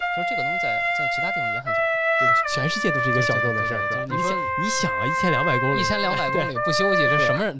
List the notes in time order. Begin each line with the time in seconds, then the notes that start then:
0.00 F5
1.65 E5
2.42 D5
4.10 C5
6.55 D5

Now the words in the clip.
其实这个东西在在其他地方也很小众，对，全世界都是一个小众的事儿，是吧？你说你想啊，一千两百公里，一千两百公里不休息，这什么人？